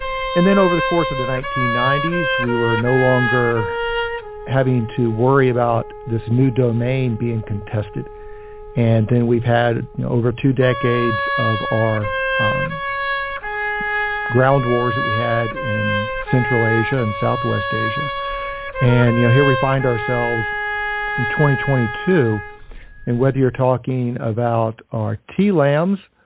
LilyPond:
\new Staff \with { instrumentName = "oboe" } { \time 4/4 \tempo 4 = 85 c''2 cis''4 c''8 ais'8 | gis'4 ais'4 gis'2~ | gis'1~ | gis'2. cis''4~ |
cis''4 c''4 cis''4 gis'4~ | gis'8 cis''4. c''4 gis'4 | cis''2~ cis''8 c''16 ais'16 c''4 | gis'1 | }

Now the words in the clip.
And then over the course of the 1990s, we were no longer having to worry about this new domain being contested. And then we've had you know, over two decades of our um, ground wars that we had in Central Asia and Southwest Asia. And you know, here we find ourselves in 2022, and whether you're talking about our TLAMs